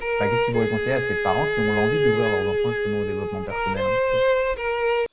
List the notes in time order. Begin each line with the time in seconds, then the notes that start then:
0.00 A#4
0.53 G#4
3.49 A#4
3.75 C5
4.56 A#4